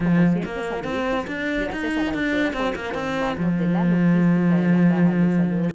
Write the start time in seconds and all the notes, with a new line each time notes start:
0.00 F3
0.45 A#3
0.84 C4
1.27 D4
1.72 D#4
2.14 D4
2.53 C4
2.75 A#3
2.94 C4
3.37 F3